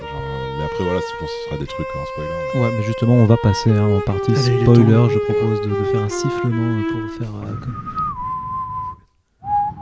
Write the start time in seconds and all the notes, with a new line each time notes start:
0.00 A#4
1.66 C5
3.27 A#4
3.68 G#4
4.11 G4
4.91 G#4
5.69 G4
6.10 F4
6.50 E4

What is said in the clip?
Genre, euh, mais après, voilà, je pense que ce sera des trucs en spoiler. mais- Ouais, mais justement, on va passer hein, en partie Allez, spoiler. Je propose de, de faire un sifflement euh, pour faire. euh, comme-